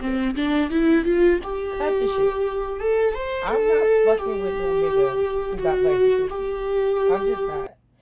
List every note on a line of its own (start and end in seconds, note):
0.00 0.35 C4
0.35 0.70 D4
0.70 1.04 E4
1.04 1.39 F4
1.43 2.80 G4
2.80 3.14 A4
3.14 3.48 C5
3.48 4.18 A4
4.18 5.58 G4
5.58 6.28 F#4
6.29 7.66 G4